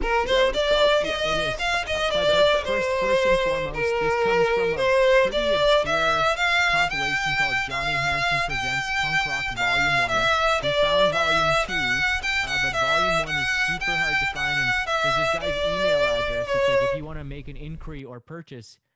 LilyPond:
\new Staff \with { instrumentName = "violin" } { \time 4/4 \tempo 4 = 113 ais'8 c''8 d''4 dis''4 f''8 dis''8 | d''4 c''2 ais'4~ | ais'4 c''4 d''4 e''4 | f''4 g''4. f''4. |
g''2 f''4 e''4 | d''4 e''4 fis''4 g''8 fis''8 | e''4 fis''4 g''4 fis''4 | e''4 d''2 cis''4 | }